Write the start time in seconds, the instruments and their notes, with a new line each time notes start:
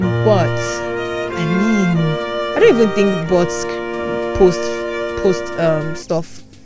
0.00 double bass A#2, clarinet F4, trumpet A#4, violin D5
0.65 double bass A#3
0.96 violin D#5
1.29 double bass A3, trumpet C5, violin F5
1.94 double bass A#3, trumpet A#4, violin D5
2.58 double bass D#3, clarinet G4, violin D#5
3.26 double bass A#3, clarinet F4, violin D5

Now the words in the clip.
But I mean, I don't even think bots post post um, stuff.